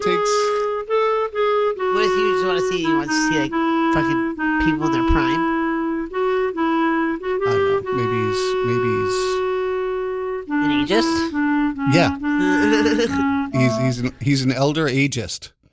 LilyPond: \new Staff \with { instrumentName = "clarinet" } { \time 4/4 \tempo 4 = 138 gis'2 a'4 gis'4 | fis'2~ fis'8 e'8 dis'4 | e'2 dis'4 e'4~ | e'2 fis'4 e'4~ |
e'8 fis'8 g'4 fis'2~ | fis'1 | d'4 e'4 d'4 cis'4 | d'2 cis'4 a4 | }